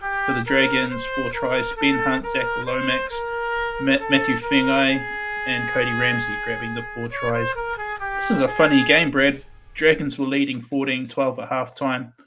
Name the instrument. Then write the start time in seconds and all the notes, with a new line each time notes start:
oboe
0.00 G4
0.45 A#4
0.89 C5
1.34 A#4
1.76 A4
2.23 A#4
2.65 C5
3.10 A#4
4.00 A4
4.41 A#4
4.87 G#4
7.10 C#5
7.33 C5
7.55 A#4
7.77 G#4
7.99 G4
8.46 G#4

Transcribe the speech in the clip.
For the Dragons, four tries Ben Hunt, Zach Lomax, Matthew Feagai, and Cody Ramsey grabbing the four tries. This is a funny game, Brad. Dragons were leading 14 12 at half time.